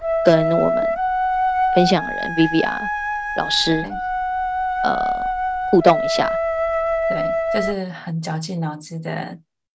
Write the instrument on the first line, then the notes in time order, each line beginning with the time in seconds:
flute
0.00 E5
0.95 F#5
1.94 G#5
3.88 F#5
5.79 E5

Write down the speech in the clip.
跟我们 分享人 Vivian 老师呃互动一下。对，就是很绞尽脑汁的